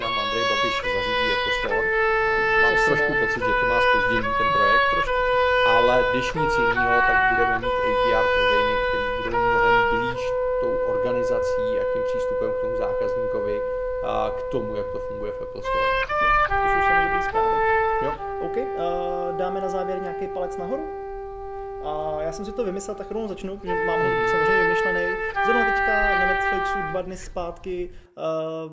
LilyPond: \new Staff \with { instrumentName = "oboe" } { \time 4/4 \tempo 4 = 71 cis''4 b'4 a'2 | b'4 cis''4 b'4. ais'8 | fis'4 b'2 ais'4 | b'1~ |
b'2~ b'8 c''8 d''8 g'8~ | g'8 a'4 g'2~ g'8~ | g'1 | a'2 g'2 | }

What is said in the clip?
nám Andrej Babiš zařídí Apple Store. Mám Přesně trošku ne. pocit, že to má spoždění ten projekt. trošku. Ale když nic jiného, tak budeme mít APR prodejny, které budou mnohem blíž tou organizací a tím přístupem k tomu zákazníkovi a k tomu, jak to funguje v Apple Storech. Jo, to jsou samé dobré zprávy. Jo. OK, uh, dáme na závěr nějaký palec nahoru? A já jsem si to vymyslel, tak rovnou začnu, protože mám ho mm-hmm. samozřejmě vymyšlený. Zrovna teďka na Netflixu dva dny zpátky uh,